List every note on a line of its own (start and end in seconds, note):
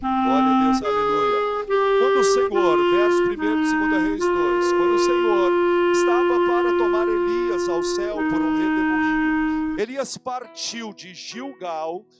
0.02 0.81 C4
0.81 1.64 G#4
1.67 2.51 G4
2.52 3.35 F4
3.35 4.17 D#4
4.17 8.12 F4
8.12 9.79 D#4